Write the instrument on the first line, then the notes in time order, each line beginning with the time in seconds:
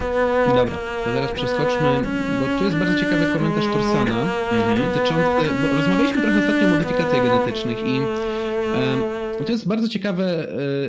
cello
0.00 B3
0.67 A#3
1.36 B3
2.03 C#4
2.71 D4
3.38 G#3
4.09 A#3
4.76 B3
5.45 C#4
6.14 D4
6.83 B3
7.49 A3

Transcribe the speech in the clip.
dobra, to teraz przeskoczmy, bo tu jest bardzo ciekawy komentarz Torsana mm-hmm. dotyczący, bo rozmawialiśmy trochę ostatnio o modyfikacjach genetycznych i um, to jest bardzo ciekawe,